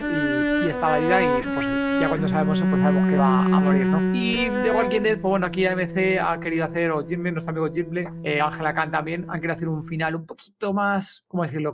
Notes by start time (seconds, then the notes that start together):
0.00 D4
0.70 B3
1.43 C#4
2.17 F#3
4.35 B3
5.04 E3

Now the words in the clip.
y, y estaba herida y pues oye, ya cuando sabemos eso, pues sabemos que va a morir, ¿no? Y de Walking Dead, pues bueno, aquí AMC ha querido hacer, o Jimmy, nuestro amigo Jimmy, eh, Ángela Khan también, han querido hacer un final un poquito más, ¿cómo decirlo?